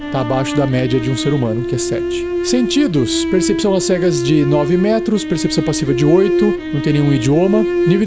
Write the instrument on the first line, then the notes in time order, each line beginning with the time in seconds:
viola
0.00 D4
0.71 D#4
1.46 F4
2.94 E4
3.66 F4
5.13 D#4
5.85 F4
6.58 D#4
7.32 F4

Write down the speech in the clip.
está abaixo da média de um ser humano, que é 7. Sentidos: percepção às cegas de 9 metros, percepção passiva de 8, não tem nenhum idioma. Nível